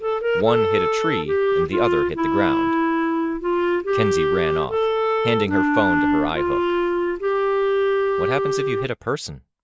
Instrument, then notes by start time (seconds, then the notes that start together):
clarinet
0.00 A4
0.21 A#4
0.43 A4
1.25 G4
1.69 F4
2.14 E4
3.40 F4
3.83 G4
4.68 A4
5.46 D4
6.33 F4
7.19 G4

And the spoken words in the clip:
One hit a tree, and the other hit the ground. Kenzie ran off, handing her phone to her eye hook. What happens if you hit a person?